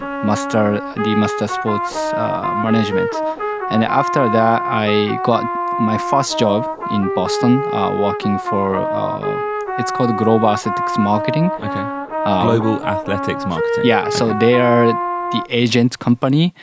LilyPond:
\new Staff \with { instrumentName = "trombone" } { \time 4/4 \tempo 4 = 124 cis'2 gis'4 fis'8 f'8 | dis'4 f'8 gis'8 ais'8 dis'8 gis'8 fis'8 | f'2 gis'8 fis'8 f'4~ | f'4 dis'4 f'8 g'8 gis'4~ |
gis'4 fis'8 f'8 dis'4 gis'4 | fis'2 f'4 dis'4 | cis'4 dis'4 cis'8 dis'8 cis'4 | ais'4 gis'8 fis'8 f'2 | }